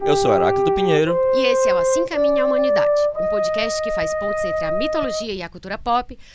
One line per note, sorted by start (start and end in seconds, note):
0.00 1.02 G4
1.05 2.11 C5
2.12 3.15 D5
3.15 5.25 D#5